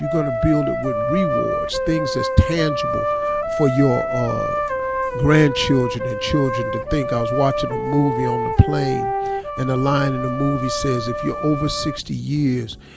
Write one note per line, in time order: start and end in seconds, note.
0.00 0.83 E5
0.83 1.69 D5
1.72 2.57 C5
2.57 3.42 D5
3.42 4.27 E5
4.27 4.69 D5
4.69 5.10 C5
5.10 5.96 B4
5.98 6.84 C5
6.85 7.69 D5
7.69 8.55 A4
8.56 9.41 G4
9.43 11.98 D5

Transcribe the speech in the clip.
You're going to build it with rewards, things that's tangible for your uh, grandchildren and children to think. I was watching a movie on the plane, and the line in the movie says, If you're over 60 years